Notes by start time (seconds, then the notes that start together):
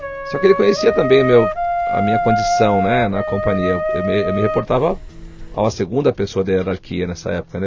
0.00 C#5
0.75 D#5
1.54 F5
3.11 D#5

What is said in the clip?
Só que ele conhecia também meu, a minha condição né, na companhia. Eu, me, eu me reportava uma segunda pessoa da hierarquia nessa época, né?